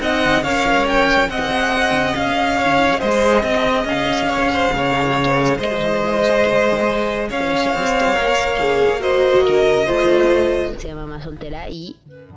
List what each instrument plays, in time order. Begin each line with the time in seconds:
0.00 cello C4, viola D#4, violin D#5 F#5
0.42 cello C#4, viola A#4, violin C#5 F5
0.88 violin G5
1.28 cello C4, viola G#4, violin D#5 F#5
2.15 cello C#4, violin F5
2.57 violin C#5
2.99 cello G#3, violin C5 D#5
3.43 cello C4, violin D#5
3.84 cello C#4, violin F5
4.28 violin C#5
4.53 violin C5
4.72 cello C#3, violin C#5
5.57 cello G#3, violin C5 D#5
7.29 cello C#4, violin C#5 F5
7.74 cello C4
8.14 cello A#3, viola A#4
8.58 viola G#4
8.99 viola F#4, violin C5 D#5
9.44 violin A#4
9.86 cello A3, viola F4, violin C5